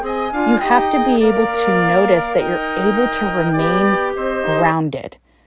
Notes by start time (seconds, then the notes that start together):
0.00 C4 G#4 D#5
0.07 G#5
0.31 D4 F4 F5
0.60 D#4 G4 D#5 G5
0.91 G#4
1.19 A#3 A#4 D5 F5
2.36 D#4 D#5 G5
3.52 B3 G4 D5
4.15 C4 C5 D#5
4.43 D#4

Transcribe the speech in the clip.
you have to be able to notice that you're able to remain grounded